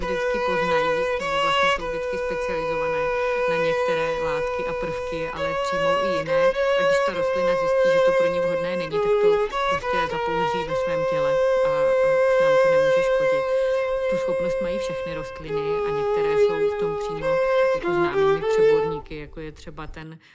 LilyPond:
\new Staff \with { instrumentName = "violin" } { \time 4/4 \tempo 4 = 101 b'2 cis''4 b'4~ | b'1~ | b'4 cis''4. c''8 cis''4 | c''2. gis'4 |
cis''8 b'8 ais'4 c''2~ | c''1~ | c''2 gis'2~ | gis'4 c''4 f'8 g'8 a'4 | }